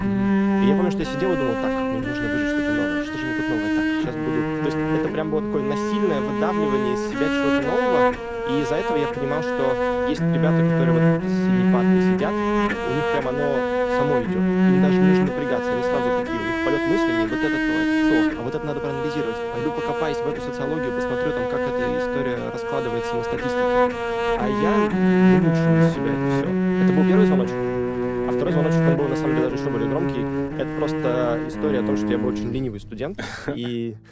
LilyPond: \new Staff \with { instrumentName = "cello" } { \time 4/4 \tempo 4 = 59 g4 c'4 d'4 dis'4 | dis4 gis2 cis'8 b8 | ais4 b4 e4 fis4 | gis8 ais8 b4 fis4 b4 |
e'4 dis'4 ais2 | b2 ais4 b8 ais8 | gis8 fis8 e8 cis8 fis4 b,4 | e8 dis8 cis4 dis4 gis,4 | }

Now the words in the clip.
Uh-huh. И я помню, что я сидел и думал, так, мне нужно выжить что-то новое. Что же мне тут новое? Так, сейчас буду... То есть это прям было такое насильное выдавливание из себя чего-то нового, и из-за этого я понимал, что есть ребята, которые вот с соседней партой сидят, у них прям оно само идет. Им даже не нужно напрягаться, они сразу такие, у них полет мысли не вот это то, это то, а вот это надо проанализировать. Пойду покопаюсь в эту социологию, посмотрю там, как эта история раскладывается на статистике. А я вымучиваю из себя это все. Это был первый звоночек. А второй звоночек, он был, на самом деле, даже еще более громкий. Это просто история о том, что я был очень ленивый студент. И